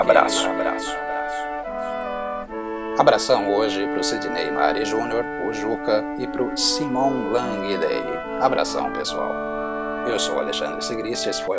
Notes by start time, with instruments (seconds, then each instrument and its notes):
0.00 bassoon C#4, clarinet E4, oboe A4, flute E5
0.84 bassoon D4, clarinet D4, flute F#5
1.62 bassoon G#3, clarinet B3, oboe B4, flute E5
2.04 flute D5
2.46 bassoon A3, clarinet E4, oboe A4, flute C#5
3.29 bassoon D3, clarinet D4, flute F#5
5.75 bassoon D4
6.18 bassoon C#4
6.57 bassoon B3, oboe B4
6.97 bassoon A3
7.37 bassoon G3, flute E5
7.83 bassoon E3, clarinet C#4
8.02 clarinet B3
8.22 bassoon A3, clarinet C#4
8.60 bassoon A2, oboe A4, flute D5
8.83 oboe G4
9.04 bassoon D3, clarinet A3, oboe F#4
11.10 oboe G4, flute E5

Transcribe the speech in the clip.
abraço. abraço. abraço. Abração hoje para o Sidney Mari Júnior, o Juca e para o Simon Langday. Abração, pessoal. Eu sou Alexandre Sigrist, esse foi